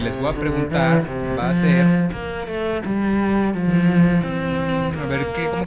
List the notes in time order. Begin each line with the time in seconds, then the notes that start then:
0.00 C3
0.35 D3
0.70 E3
1.06 C3
1.40 F3
2.12 A#3
2.47 A3
2.85 G3
3.54 F3
4.22 C4
4.93 A#3